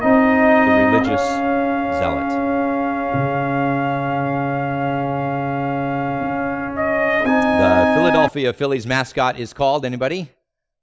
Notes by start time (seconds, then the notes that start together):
0.00 C4 D#4 G#4 D#5
1.04 C#4 F5
3.13 C#3
6.20 C#4
6.76 D#5
7.24 C4 D#4 G#5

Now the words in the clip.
the religious zealot. The Philadelphia Phillies mascot is called anybody?